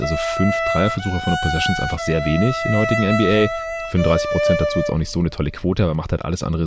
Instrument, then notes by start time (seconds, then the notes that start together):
violin
0.00 E5
0.98 F#5
1.97 E5
3.96 D5